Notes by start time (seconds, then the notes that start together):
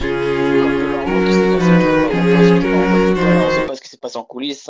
0.00 C#3 C#4 F4 G#4
1.05 F#3 F#4 A#4
1.57 F3 D#4 B4
1.83 D#3
2.08 F3 C#4 G#4
2.61 F#3 F#4 A#4
3.14 F3 D#4 C5
3.43 D#3